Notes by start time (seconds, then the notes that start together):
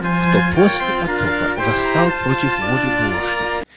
0.00 F3 F4 C5 G#5
0.55 A#3 C#5 G5
0.79 C4 C5
1.06 D4 A#4 F5
1.55 E4 G4 C5 G5
1.83 A#5
2.06 F4 A5
2.60 D4 D5
3.12 A#3 A#5